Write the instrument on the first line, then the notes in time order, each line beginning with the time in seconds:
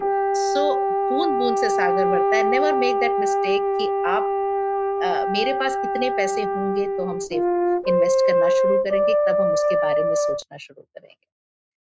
horn
0.00 G4
7.30 F4
7.84 C5
8.88 D5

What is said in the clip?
सो so, बूंद बूंद से सागर भरता है। नेवर मेक दैट मिस्टेक कि आप uh, मेरे पास इतने पैसे होंगे तो हम सेफ़ इन्वेस्ट करना शुरू करेंगे तब हम उसके बारे में सोचना शुरू करेंगे।